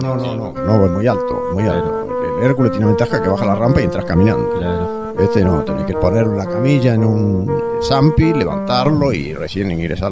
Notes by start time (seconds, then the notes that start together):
0.00 C3
0.54 C4
1.07 B3
1.55 A3
2.06 B3
2.57 C4
2.82 A#3
3.08 A3
3.35 G3
3.61 F3
4.14 A#3
4.62 A3
5.15 A#3
5.40 A3
5.65 G3
5.90 D#3
6.43 F3
6.93 A#2
7.46 A#3
8.19 A3
8.48 G3